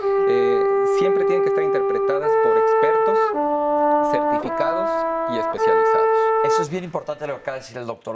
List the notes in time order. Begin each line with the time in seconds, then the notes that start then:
0.00 G4
2.22 A4
3.33 D4
4.45 E4
5.56 A4